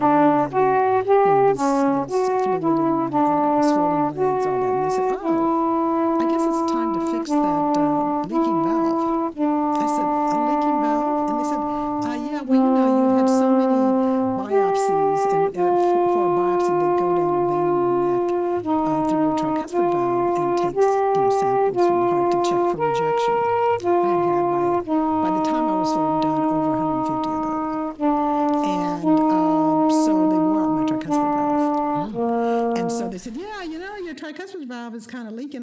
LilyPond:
\new Staff \with { instrumentName = "saxophone" } { \time 4/4 \tempo 4 = 58 d'8 fis'8 g'8 cis'8 fis'8 e'8 d'4 | fis'4 e'2 d'4 | e'4 d'2. | c'2 g'4 f'4~ |
f'2 dis'4 f'4 | g'4 f'4 ais'4 f'4 | dis'2. d'4 | dis'2 d'4 ais4 | }